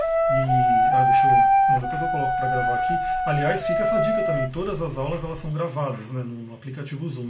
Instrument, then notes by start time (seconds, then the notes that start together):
flute
0.00 E5
0.46 F#5
0.90 G5
1.81 F#5
3.59 E5